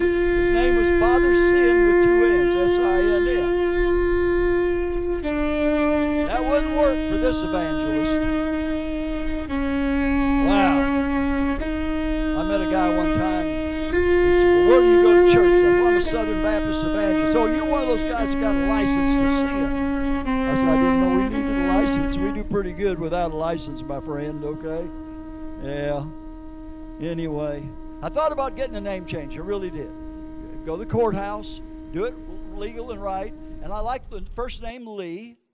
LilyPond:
\new Staff \with { instrumentName = "viola" } { \time 4/4 \tempo 4 = 57 f'1~ | f'4 d'4 dis'2~ | dis'4 cis'2 dis'4~ | dis'4~ dis'16 f'2 dis'8.~ |
dis'4~ dis'16 cis'2 c'8.~ | c'16 cis'4 dis'2~ dis'8.~ | dis'1~ | dis'1 | }